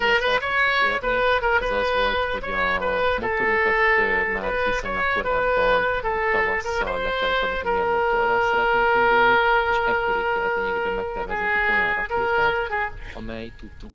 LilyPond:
\new Staff \with { instrumentName = "oboe" } { \time 4/4 \tempo 4 = 149 ais'8 b'8 cis''4. b'4 ais'8 | b'2 cis''4 b'4 | a'2. b'4 | cis''4 b'2 a'4~ |
a'8 ais'8 c''2 ais'4~ | ais'1~ | ais'1 | gis'2 ais'4. gis'8 | }